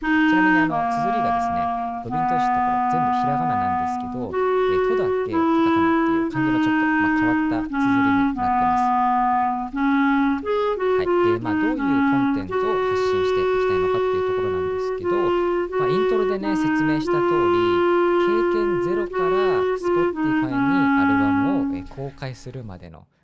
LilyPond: \new Staff \with { instrumentName = "clarinet" } { \time 4/4 \tempo 4 = 88 dis'4 ais2 b4~ | b2~ b16 fis'4. e'16~ | e'4~ e'16 dis'2 cis'8.~ | cis'16 b2 cis'4 gis'8 fis'16~ |
fis'16 f'8 dis'8 cis'4 fis'4.~ fis'16~ | fis'2 f'4 fis'4 | dis'4 f'2. | fis'4 f'8 dis'8 cis'2 | }